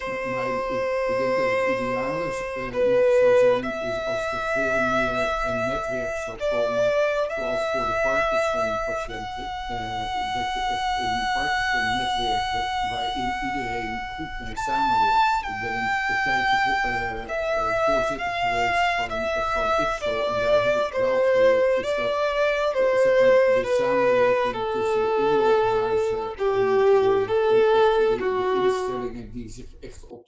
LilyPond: \new Staff \with { instrumentName = "violin" } { \time 4/4 \tempo 4 = 66 c''2. b'4 | e''2. d''4 | e''2 fis''2~ | fis''1 |
a''4 g''2 e''4 | f''4 e''4 d''4 c''4 | d''4 c''4 b'4 a'4~ | a'4 g'4 a'4 fis'4 | }